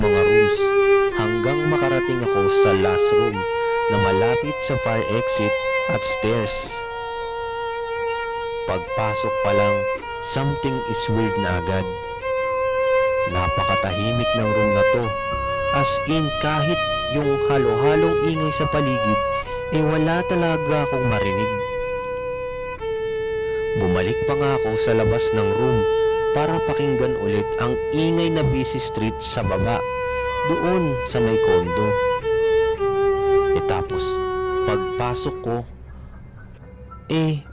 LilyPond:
\new Staff \with { instrumentName = "violin" } { \time 4/4 \tempo 4 = 54 gis'8 g'8 f'4 g'8 gis'8 ais'4 | c''2 ais'2 | c''4 ais'2 c''4 | cis''8 dis''8 c''8 cis''4 dis''4 gis'8~ |
gis'8 cis''4 b'2~ b'8~ | b'8 a'2.~ a'8~ | a'2~ a'8 b'4. | a'8 b'8 a'8 g'4 fis'4. | }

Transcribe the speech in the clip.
mga rooms hanggang makarating ako sa last room na malapit sa fire exit at stairs. Pagpasok pa lang, something is weird na agad. Napakatahimik ng room na to. As in, kahit yung halo-halong ingay sa paligid, eh wala talaga akong marinig. Bumalik pa nga ako sa labas ng room para pakinggan ulit ang ingay na busy street sa baba, doon sa may kondo. E tapos, pagpasok ko, eh